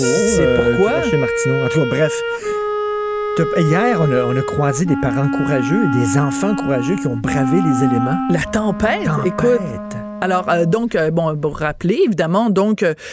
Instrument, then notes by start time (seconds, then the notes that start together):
clarinet
0.00 A#4
2.41 G#4
4.84 C#4
7.23 C4
8.39 G#3